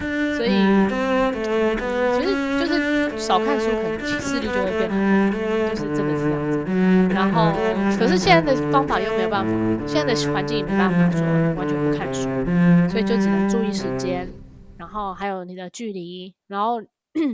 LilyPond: \new Staff \with { instrumentName = "cello" } { \time 4/4 \tempo 4 = 135 d'4 g4 c'4 a4 | b4 cis'4 d'4 a4~ | a4 d'8 cis'8 b8 a8 g4 | a4 d2 fis4 |
g8 e8 a8 g8 fis8 e8 d4 | a4 a,4 d2 | g8 f8 e4 d4 c4 | f4 g2 c4 | }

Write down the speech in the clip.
所以，嗯，其实就是少看书，可能视力就会变好了，就是真的是这样子。然后，可是现在的方法又没有办法，现在的环境也没办法说完全不看书嘛，所以就只能注意时间，然后还有你的距离，然后